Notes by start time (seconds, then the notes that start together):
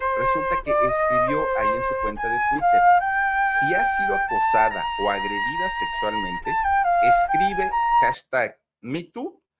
0.00 C5
0.66 D5
0.87 D#5
1.27 C5
2.16 G#5
2.60 F5
2.99 G5
4.28 A5
4.70 A#5
6.44 A5
6.63 G5
6.84 F5
7.28 G5
7.49 G#5
7.70 A#5